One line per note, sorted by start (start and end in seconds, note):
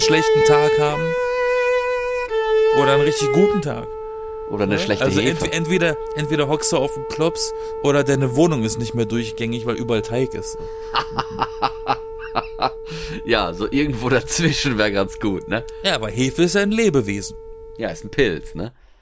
0.00 0.90 A4
0.91 2.28 B4
2.28 3.17 A4
3.17 3.62 G#4
3.64 18.64 A4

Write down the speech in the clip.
schlechten Tag haben oder einen richtig guten Tag. oder eine ne? schlechte also Hefe. ent, entweder, entweder hockst du auf dem Klops oder deine Wohnung ist nicht mehr durchgängig, weil überall Teig ist. So. ja, so irgendwo dazwischen wäre ganz gut, ne? Ja, aber Hefe ist ja ein Lebewesen. Ja, ist ein Pilz, ne?